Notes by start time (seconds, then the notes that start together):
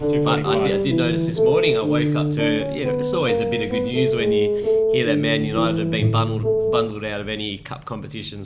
0.00 D3
0.44 G3
0.88 E3
1.36 A3
1.81 D3
2.38 D4
2.58 C#4
2.83 B3
3.26 A#3
3.70 B3
3.94 A3
4.16 G#3
4.63 A3
5.04 D3
5.53 E3
5.99 A2
6.43 A3